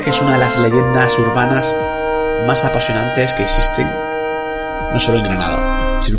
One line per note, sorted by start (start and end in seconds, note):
0.00 0.70 A3
0.00 0.70 C4
0.00 0.67 C5
0.00 0.70 F5
0.70 1.37 A#3
0.70 1.37 F4
0.70 5.41 A#4
0.70 1.35 D5
1.35 4.76 D#3
1.35 6.08 D#4
1.35 6.07 G5
4.76 5.42 D#4
5.41 6.08 C4
5.41 6.08 C5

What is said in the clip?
que es una de las leyendas urbanas más apasionantes que existen, no solo en Granada, sino